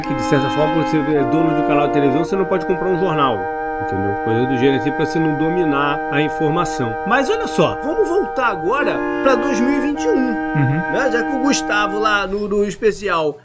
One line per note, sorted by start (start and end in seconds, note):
0.00 1.13 C4
0.00 1.14 D#4
0.00 1.13 C5
0.00 1.13 G#5
1.13 2.26 D4
1.13 2.28 F4
1.13 12.17 A#4
1.13 2.26 F5
2.27 8.76 D#4
2.27 8.75 D#4
2.27 8.78 G5
8.75 9.89 D4
8.75 9.89 F4
8.75 9.92 G#5
9.92 12.18 D#4
9.92 12.19 D#4
9.92 12.21 G5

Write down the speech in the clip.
Que de certa forma, por ser é dono de um canal de televisão, você não pode comprar um jornal entendeu? Coisa do gênero assim para você não dominar a informação. Mas olha só, vamos voltar agora para 2021, uhum. né? Já que o Gustavo lá no, no especial